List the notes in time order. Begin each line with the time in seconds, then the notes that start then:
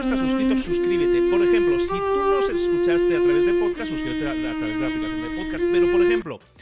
0.00 C4
0.67 F4
1.88 G4
2.50 F4
3.75 D#4
5.58 F4